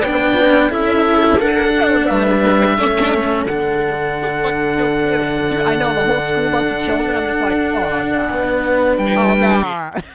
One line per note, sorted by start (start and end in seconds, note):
0.00 0.71 B3
0.00 0.70 D4
0.00 0.68 B4
0.00 0.71 G5
0.68 1.40 C#4
0.68 1.39 E4
0.68 2.06 A4
0.68 1.39 E5
1.39 2.78 D4
1.39 2.10 D4
1.39 2.06 F#5
2.06 2.78 G3
2.06 2.75 B4
2.06 3.44 E5
2.77 3.45 A3
2.77 3.47 C#4
2.77 8.29 A4
3.45 6.90 D3
3.45 9.63 D4
3.45 8.97 F#5
6.90 8.28 D4
8.29 8.97 B3
8.29 9.63 B4
8.97 9.63 G3
8.97 9.63 G5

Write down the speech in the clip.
like a puke. I'm gonna fucking puke. Oh god, it's They're gonna amazing. kill kids in this movie. They're gonna go fucking kill kids. Dude, I know the whole school bus of children. I'm just like, oh god, Made oh god.